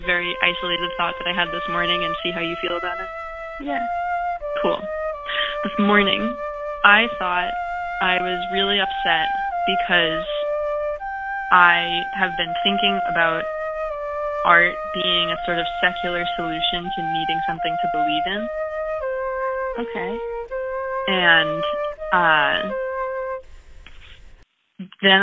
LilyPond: \new Staff \with { instrumentName = "flute" } { \time 4/4 \tempo 4 = 82 c''2 d''4 e''4~ | e''4 f''4 d''8 dis''8 d''4~ | d''2 f''2 | g''4 f''8 dis''8 d''4 g''4~ |
g''4 f''4 dis''4 d''4 | dis''4 f''2 g''4 | f''4 dis''4 c''4 ais'4 | c''4 d''4 dis''4 c''4 | }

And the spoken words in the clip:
very isolated thought that I had this morning, and see how you feel about it. yeah. Cool. This morning, I thought I was really upset because I have been thinking about art being a sort of secular solution to needing something to believe in. Okay. And uh, then